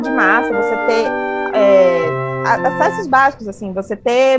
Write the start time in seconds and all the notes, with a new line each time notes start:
0.00 D#4 A#4 G5
0.50 A#3 D4 F5
0.77 G#4
1.03 B3 G4 G5
1.52 C4 E5
2.03 C3
2.53 F3 C5 A5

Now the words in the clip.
de massa, você ter é, acessos básicos, assim, você ter